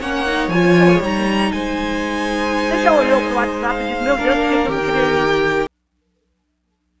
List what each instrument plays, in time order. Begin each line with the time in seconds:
0.00 cello A#3, viola C#4, violin C#5 F#5
0.26 viola D#4
0.47 cello F3, viola F4, violin G#5
1.01 cello G3, viola D#4, violin A#5
1.52 cello G#3, violin C5 G#5
3.69 violin F5
4.17 cello A#3, viola D4, violin A#4
4.67 cello D#3, viola G4, violin G5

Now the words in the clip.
Alguém já orou assim? Você já olhou para o WhatsApp e diz, meu Deus, por que, que eu não criei isso?